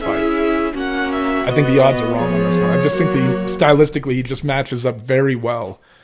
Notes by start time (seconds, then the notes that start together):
0.00 C#4 E4 G#4 E5
0.73 A#3 C#4 F#4 F#5
1.12 E5
1.44 B3 D#5
2.16 F3 G#4 C#5
2.90 F#3 A#3 F#4